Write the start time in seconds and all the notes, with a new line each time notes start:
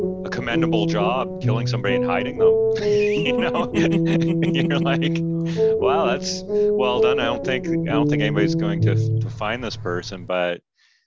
0.00 F#3
0.51 E3
0.99 F#3
1.42 B2
1.87 B3
2.37 A3
2.79 G#3
3.25 B3
3.73 E3
5.56 A3
5.80 G3
6.03 F#3
6.48 G#3
6.95 A3
7.20 C#4
7.43 F#3
7.64 E3
7.89 D3
8.34 E3
8.79 A2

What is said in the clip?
A commendable job killing somebody and hiding them. you know, you're like, wow, that's well done. I don't think I don't think anybody's going to to find this person, but